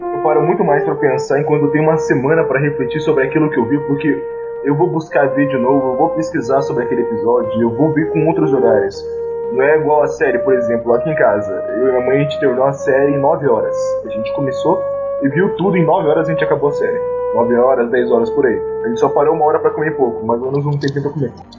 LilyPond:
\new Staff \with { instrumentName = "horn" } { \time 4/4 \tempo 4 = 94 f'4 g'8 a'8 ais'4. a'8 | ais'1 | c''2 ais'4. c''8 | ais'8 gis'8 g'4 ais'2 |
d''4 dis''2. | cis''4 c''4 cis''2 | a'8 b'8 cis''4 b'2 | a'1 | }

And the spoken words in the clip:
Eu paro muito mais pra pensar enquanto eu tenho uma semana pra refletir sobre aquilo que eu vi, porque eu vou buscar de novo, eu vou pesquisar sobre aquele episódio, eu vou ver com outros horários. Não é igual a série, por exemplo, aqui em casa. Eu e minha mãe a gente terminou a série em 9 horas. A gente começou e viu tudo em 9 horas a gente acabou a série. 9 horas, 10 horas por aí. A gente só parou uma hora pra comer pouco, mais ou menos um tempinho pra comer.